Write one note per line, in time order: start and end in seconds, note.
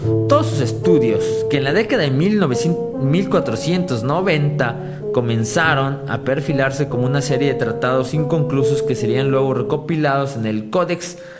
0.02 0.81 A2
0.81 1.64 A3
1.67 2.50 G#3
2.51 2.92 A#3
2.92 3.34 C4
3.35 4.17 C#4
4.17 5.00 F#3
5.00 5.62 G#3
5.63 6.47 C#3
6.48 6.89 C#4
6.90 7.28 B3
7.28 8.11 A#3
8.14 8.56 B3
8.56 8.95 A3
8.95 9.79 G#3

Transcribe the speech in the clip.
todos sus estudios, que en la década de 1490 comenzaron a perfilarse como una serie de tratados inconclusos que serían luego recopilados en el Codex